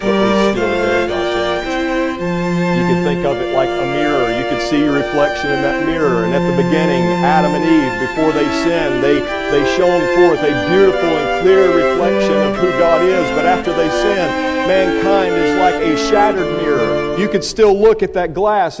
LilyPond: <<
  \new Staff \with { instrumentName = "violin" } { \time 4/4 \tempo 4 = 110 d''4 f''4 g''2 | a''2 f''2~ | f''4 g''2 a''4~ | a''1~ |
a''4 g''4 a''4 g''4 | f''4 e''4 d''4 e''4 | f''4 g''2. | f''4 e''4 d''2 | }
  \new Staff \with { instrumentName = "violin" } { \time 4/4 ais'4 c''4 d''4 c''4~ | c''2 d''2~ | d''2 c''2~ | c''2. e''4 |
d''4. c''4. d''4~ | d''4 c''4 b'4 c''4~ | c''4 d''4 c''4 a'4~ | a'4. g'8 f'2 | }
  \new Staff \with { instrumentName = "viola" } { \time 4/4 g'4 f'2 e'4 | f'1~ | f'2 e'4 f'4~ | f'2. e'4 |
f'4 g'4 f'4 d'4 | g'1 | c'4 g'8 f'8 dis'4 e'4 | d'4 cis'4 a2 | }
  \new Staff \with { instrumentName = "cello" } { \time 4/4 g4 a4 ais4 c'4 | f2 ais2~ | ais2 c'4 f4~ | f2 f'4 cis'4 |
d'4 e'4 f'4 b4~ | b4 c'4 g4 c'4 | a4 b4 c'4 cis'4 | d'4 a4 d2 | }
>>